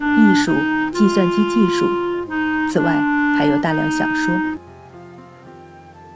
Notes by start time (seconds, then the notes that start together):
0.00 D4
0.45 D#4
0.91 F4
2.27 D#4
2.74 D4
3.65 D#4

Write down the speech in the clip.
艺术、计算机技术。此外，还有大量小说。